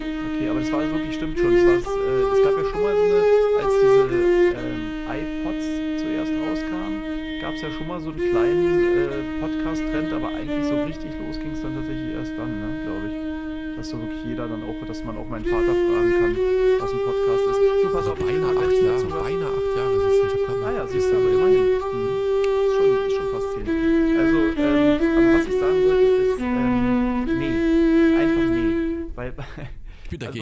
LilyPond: \new Staff \with { instrumentName = "viola" } { \time 4/4 \tempo 4 = 66 dis'4. f'8 g'4 gis'4 | g'8 f'8 dis'2.~ | dis'4 f'4 dis'4. d'8 | dis'1~ |
dis'4 f'4 fis'8 g'4. | fis'4 g'2 fis'4 | g'2 e'4 d'8 e'8 | fis'4 b4 e'2 | }